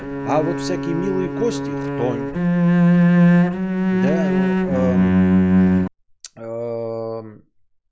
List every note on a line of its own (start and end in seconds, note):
0.00 2.34 C#3
2.34 3.51 F3
3.51 4.69 F#3
4.70 5.87 F#2